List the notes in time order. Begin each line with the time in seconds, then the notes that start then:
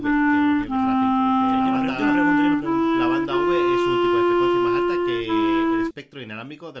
0.00 D4
0.67 C4
1.97 D4
2.62 E4
3.28 F4
5.24 E4